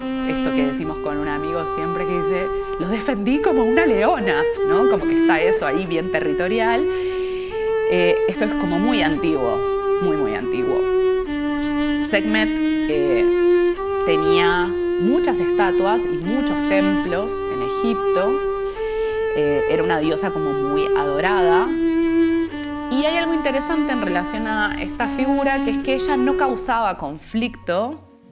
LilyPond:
\new Staff \with { instrumentName = "viola" } { \time 4/4 \tempo 4 = 72 c'4 g'2. | a'4 ais'8 g'8 e'8 a'16 g'16 fis'4~ | fis'4 a'4 d'4 g'4~ | g'8 fis'4 d'4 dis'4 f'8~ |
f'8 g'4 f'2 d'8~ | d'8 g'2 a'4. | g'4. fis'8 e'4 d'4~ | d'2 cis'4 fis'4 | }